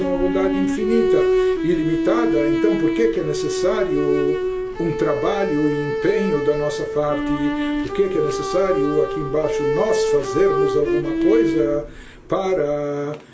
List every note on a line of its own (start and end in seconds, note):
0.00 0.77 C#4
0.77 1.56 F#4
1.56 3.14 E4
3.15 4.73 F#4
4.75 7.08 A4
7.08 7.87 D4
7.88 9.43 G4
9.43 10.22 A4
10.22 10.82 G4
10.84 11.03 F4
11.03 11.82 E4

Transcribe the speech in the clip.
é uma bondade infinita, ilimitada, então por que, que é necessário um trabalho e empenho da nossa parte, por que é necessário aqui embaixo nós fazermos alguma coisa para